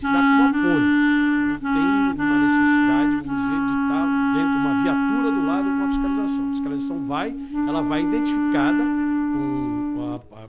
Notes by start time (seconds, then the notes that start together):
0.02 C#4
0.52 D4
1.61 C#4
2.15 D4
3.24 C#4
7.50 D4